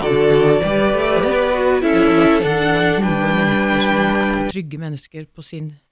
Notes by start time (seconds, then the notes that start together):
0.00 D3 F#4 A4 D5
0.63 G3 G4 B4
0.93 A3
1.23 B3
1.53 F#4
1.81 C#4 E4 A4 E5
2.42 D4 F#5
3.02 G3 B4 G5